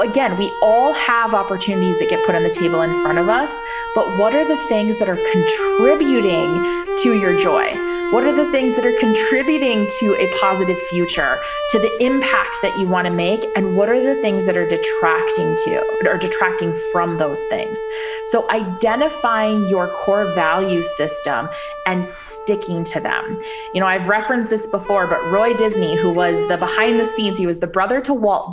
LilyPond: \new Staff \with { instrumentName = "violin" } { \time 4/4 \tempo 4 = 70 ais'2 a'4 f'4 | ais'2 a'8 g'8 f'4 | g'4 f'4 a'4 c''4~ | c''4 d''4 c''8 ais'8 a'4~ |
a'1~ | a'2 d''2~ | d''2 a'2~ | a'4 b'4 a'8 gis'8 a'4 | }